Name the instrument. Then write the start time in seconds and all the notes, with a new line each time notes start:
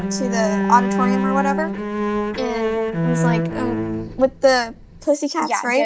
cello
0.00 G3
1.76 G#3
2.37 A3
2.93 E3
3.49 A2